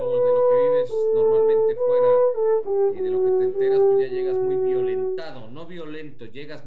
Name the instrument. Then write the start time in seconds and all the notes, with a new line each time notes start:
horn
0.00 B4
0.89 A4
1.76 B4
2.34 A4
2.65 G4
2.95 F#4
3.53 G4
4.07 F#4